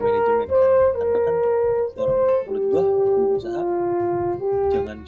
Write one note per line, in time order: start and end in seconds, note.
0.00 0.48 A#4
0.49 0.94 C5
0.94 1.92 A#4
1.96 2.45 C5
2.47 3.42 G4
3.42 4.39 F4
4.39 4.87 G4